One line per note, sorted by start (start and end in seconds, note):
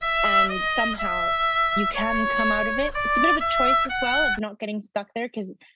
0.01 0.48 E5
0.48 0.97 D#5
0.98 1.94 E5
1.94 2.91 C#5
2.94 3.39 D5
3.39 3.88 E5
3.88 4.37 F#5